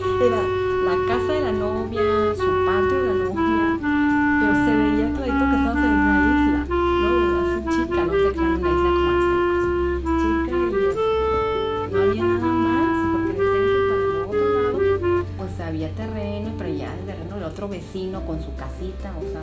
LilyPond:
\new Staff \with { instrumentName = "clarinet" } { \time 4/4 \tempo 4 = 126 fis'1 | gis'4 fis'2 e'4 | d'2. cis'4 | d'2 f'2 |
e'8 f'8 g'8 e'8 f'2~ | f'4 e'4 f'8 g'8 a'4~ | a'4 g'8 f'8 e'2 | g'2 gis'4 g'8 f'8 | }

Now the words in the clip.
Era la casa de la novia, su patio de la novia, pero se veía clarito que estabas en una isla, ¿no? Así chica, no se crean una isla como las películas. Chica y este, no había nada más, porque decían que para el otro lado pues había terreno, pero ya el terreno del otro vecino con su casita, o sea,